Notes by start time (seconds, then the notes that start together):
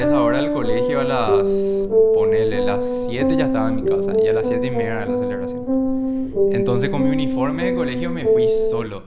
0.00 D4
0.62 B3
1.26 G3
1.89 A3
2.51 B3
3.18 C4
3.83 G3
4.11 A3
4.42 B3
4.74 A#3
5.05 B3
5.66 C4
6.34 G3
6.96 C4
7.58 B3
8.22 A3